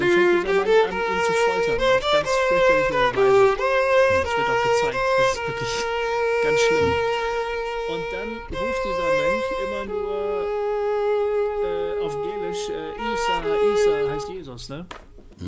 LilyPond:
\new Staff \with { instrumentName = "violin" } { \time 4/4 \tempo 4 = 134 f'4 g'8 a'8 ais'2 | c''8 d''8 c''4. b'8 g'4 | c''4. ais'4. c''4 | ais'1~ |
ais'2. c''4~ | c''2 gis'2~ | gis'1~ | gis'4 ais'4 gis'2 | }